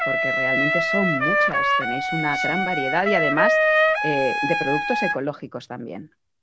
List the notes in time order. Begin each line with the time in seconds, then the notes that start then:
0.00 E5
1.19 D5
1.52 C#5
1.81 F#5
3.04 E5
3.36 D#5
3.94 G#5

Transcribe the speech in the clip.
Porque realmente son muchas. Tenéis una gran variedad y además eh, de productos ecológicos también.